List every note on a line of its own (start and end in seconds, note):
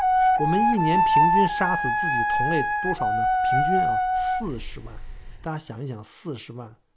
0.00 0.37 F#5
0.37 0.74 G#5
0.76 1.47 A5
1.47 2.96 G#5
2.97 4.45 F#5